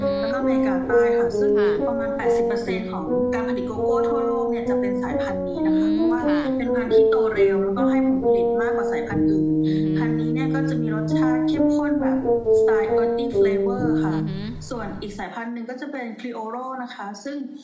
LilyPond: \new Staff \with { instrumentName = "tuba" } { \time 4/4 \tempo 4 = 135 cis'4 c'4 ais4 gis4 | cis'4 ais4 fis4 b4~ | b8 ais2 b4 cis'8~ | cis'8 dis'4 e'8 d'8 c'8 b8 a8~ |
a8 g4 c'4 ais4.~ | ais8 dis2.~ dis8~ | dis4 dis'4 d'4 c'8 ais8 | a4 ais4 g4 dis4 | }